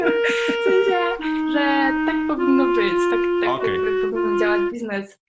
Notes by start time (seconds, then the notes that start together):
0.00 A#4
1.19 D#4
2.36 F4
3.56 F#4
4.12 F4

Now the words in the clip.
w sensie, że tak powinno być, tak, tak okay. jakby powinien działać biznes.